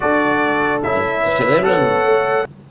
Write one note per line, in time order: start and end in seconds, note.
0.00 0.84 D4
0.00 0.80 F#4
0.00 1.23 A4
0.00 0.82 D5
0.83 1.66 C#4
0.83 1.62 E4
0.83 1.64 E5
1.23 1.64 B4
1.62 2.04 B3
1.62 2.44 A4
1.62 2.45 C#5
1.62 2.45 F#5
2.04 2.45 A3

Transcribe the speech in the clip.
אז תשלם לנו.